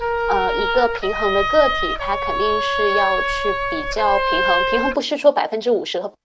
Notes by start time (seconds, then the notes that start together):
0.00 A#4
1.01 D#5
1.99 C#5
3.96 C5